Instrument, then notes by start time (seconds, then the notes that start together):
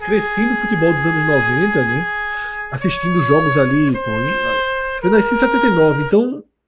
oboe
0.00 G#4
2.80 C#5
3.93 C5
5.02 A#4